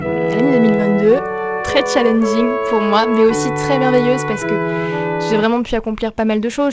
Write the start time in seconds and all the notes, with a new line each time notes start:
0.00 E3 B3 G#4 E5
1.08 F#3 F#4 A4 D5
1.63 G#3 B4
2.19 A3 E4 C#5
2.73 A4
3.27 D3 F#4 B4
4.35 E3 E4 G#4
4.90 D4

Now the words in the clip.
l'année 2022. Très challenging pour moi, mais aussi très merveilleuse parce que j'ai vraiment pu accomplir pas mal de choses.